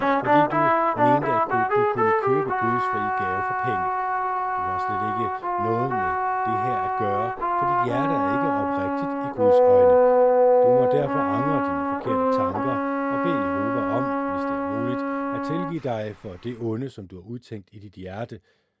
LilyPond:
\new Staff \with { instrumentName = "trombone" } { \time 4/4 \tempo 4 = 122 cis'8 d'8 e'4 d'8 e'8 fis'8 gis'8 | a'8 g'8 fis'2.~ | fis'2. f'4 | fis'2. f'4 |
cis'2. b4~ | b2~ b8 cis'4.~ | cis'8 c'4 cis'2~ cis'8~ | cis'1 | }